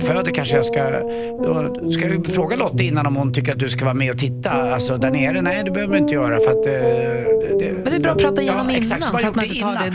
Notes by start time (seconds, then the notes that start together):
0.00 B3
0.49 A#3
1.37 B3
1.80 E3
2.26 F#3
2.72 B2
4.50 B3
5.00 C4
5.42 C#4
5.90 D4
6.34 A3
6.80 A#3
7.23 A3
7.48 G3
7.69 F#3
7.89 D3
8.13 G3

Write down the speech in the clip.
föder kanske jag ska, då ska jag fråga Lotta innan om hon tycker att du ska vara med och titta alltså, där nere. Nej, det behöver du inte göra för att... eh, det, Men det är bra att prata igenom innan, som man så att man inte tar innan.